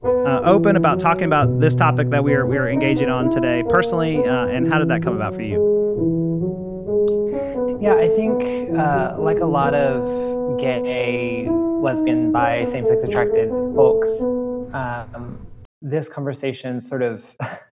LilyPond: \new Staff \with { instrumentName = "tuba" } { \time 4/4 \tempo 4 = 131 b4 e4 fis4 b,4~ | b,4 b8 cis'8 dis'8 b8 e'4 | ais4 b4 e4 fis4 | gis4 e4 fis4 gis4 |
cis'8 b8 a4 b4 e8 fis8 | gis8 e8 b2.~ | b4 e'4 dis'4 cis'8 b8 | a8 gis8 a8 b8 a4 b4 | }